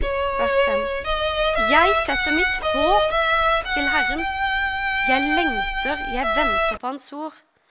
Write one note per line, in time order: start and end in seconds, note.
0.02 1.04 C#5
1.04 1.55 D#5
1.55 2.07 E5
2.08 2.60 F#5
2.62 3.10 D#5
3.10 3.63 E5
3.65 4.17 F#5
4.17 6.22 G5
6.22 6.74 E5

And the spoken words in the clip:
vers 5. Jeg setter mitt håp til Herren. Jeg lengter, jeg venter på Hans ord.